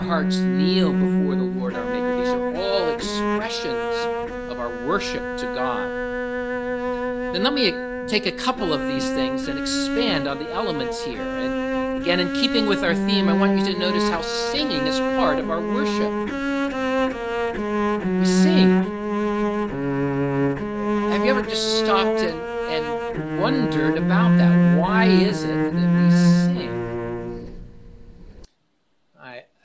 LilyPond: \new Staff \with { instrumentName = "cello" } { \time 4/4 \tempo 4 = 70 fis2 b4 ais8 gis8 | ais4 b2.~ | b2 c'4 cis'4 | ais4 c'4 cis'4 g4 |
gis8 ais8 c'4 gis4 cis'8 c'8 | ais8 gis8 fis4 gis4 cis4 | gis4 a4 ais4 dis4 | f4 fis8 dis8 f4 ais,4 | }